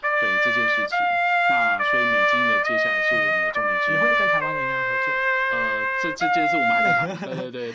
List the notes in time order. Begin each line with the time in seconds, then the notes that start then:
0.02 D5
0.91 F5
1.78 D5
2.64 D#5
3.54 D5
4.40 C5
6.20 F5